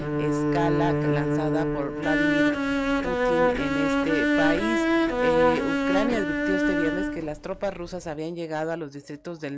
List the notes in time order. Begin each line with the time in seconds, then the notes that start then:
0.00 D3
2.03 D4
2.53 C#4
3.04 B3
3.58 C#4
4.07 D4
4.58 E4
5.09 B3
5.58 C#4
6.14 D4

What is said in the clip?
escala lanzada por Vladimir Putin en este país. Eh, Ucrania advirtió este viernes que las tropas rusas habían llegado a los distritos del